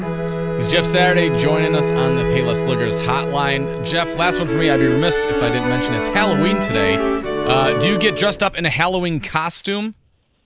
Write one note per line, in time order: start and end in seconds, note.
0.00 3.90 E3
0.00 4.17 G#4
0.00 4.46 B4
0.00 5.00 E5
3.90 4.18 E4
4.17 4.44 D4
4.17 4.45 F#4
4.44 5.00 C#4
4.44 5.01 E4
4.44 5.57 A4
5.00 5.29 D4
5.00 6.68 D4
5.00 6.11 F#5
5.29 5.55 C#4
5.55 5.83 B3
5.55 6.68 B4
5.86 6.13 A3
6.12 6.66 G3
6.12 7.23 E5
6.66 7.22 A3
6.66 7.23 C#4
6.66 6.96 A4
6.97 7.22 G4
7.22 8.34 D3
7.22 8.34 A3
7.22 8.33 F#4
7.22 8.35 D5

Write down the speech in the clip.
He's Jeff Saturday joining us on the Payless Liquors hotline. Jeff, last one for me. I'd be remiss if I didn't mention it's Halloween today. Uh, do you get dressed up in a Halloween costume?